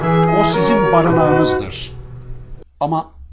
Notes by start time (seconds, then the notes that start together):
0.00 E3 G#4 E5
0.26 E4 D#5
0.51 F#3 C#4 A#4 C#5
0.82 F#4
0.94 E4
1.08 B2 D#4 F#4 B4